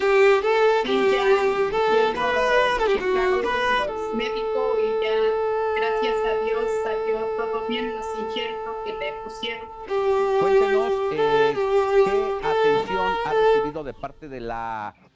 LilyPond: \new Staff \with { instrumentName = "violin" } { \time 4/4 \tempo 4 = 140 g'4 a'4 g'2 | a'4 b'4. a'16 g'16 fis'4 | b'4 a'2.~ | a'1~ |
a'1~ | a'2. g'4~ | g'2 a'4 g'4~ | g'4 a'4 ais'4 a'4 | }